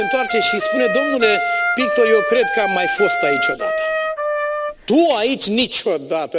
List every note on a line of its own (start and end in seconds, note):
0.00 0.28 G5
0.28 0.58 F5
0.59 1.18 D#5
1.19 1.79 F5
1.79 2.38 D5
2.41 2.97 G5
2.97 3.56 F5
3.59 4.16 D#5
4.16 4.76 D5